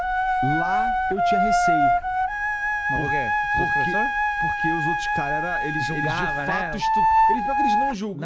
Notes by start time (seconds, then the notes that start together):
0.00 F#5
1.15 F5
2.01 F#5
2.27 G#5
6.80 A5
7.35 G#5